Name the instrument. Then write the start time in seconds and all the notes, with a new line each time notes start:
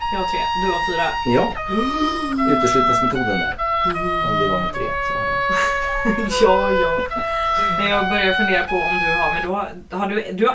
oboe
0.00 A#5
1.55 D#5
2.37 E5
3.14 F#5
3.57 E5
3.94 D#5
4.73 C#5
6.30 B4
7.10 E5
7.90 F#5
8.67 G#5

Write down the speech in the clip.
Jag har tre. Du har fyra. Ja, uteslutningsmetoden där. Om du har tre så har jag. ja, ja. Men jag börjar fundera på om du har, men du har, har du, du har